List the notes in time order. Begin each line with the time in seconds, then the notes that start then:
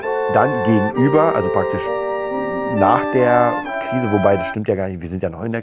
0.00 A3 F#4 C5 A5
0.92 G3 G4 A#4 A#5
1.38 A3 C5
1.82 A#3 D5
2.30 C4
2.73 D4 A5
3.17 F4
3.64 C#4 E4 E5 G5